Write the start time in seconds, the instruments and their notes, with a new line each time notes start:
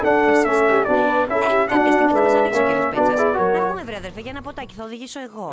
0.00 trombone D4, tuba D4, horn A4, trumpet F#5
0.44 tuba A3, trombone C#4, trumpet E5
0.68 horn G4
0.84 tuba B3, trombone D4, horn F#4, trumpet D5
1.06 horn B4
1.27 tuba C#4, trombone E4, horn A4, trumpet E5
1.48 horn G4
1.68 trombone D4, tuba D4, horn F#4, trumpet F#5
2.10 tuba G#3, horn B4, trumpet E5
2.51 tuba A#3, trombone C#4, horn C#5
2.93 tuba B3, trombone D4, horn F#4, trumpet D5
3.16 trombone E4, horn G#4
3.34 tuba F#3, trombone F#4, horn A#4, trumpet C#5